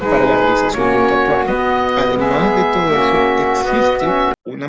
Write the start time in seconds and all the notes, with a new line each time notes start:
0.00 G#3 D#4 G#4 B4
0.72 A#3 C#4 F#4 C#5
1.45 B3 D#5
2.17 G#3 G#4 E5
2.90 A#3 C#4 F#4
3.62 B3 D#5
3.98 C#4 E5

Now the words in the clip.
para la realización de un tatuaje. Además de todo eso, existe una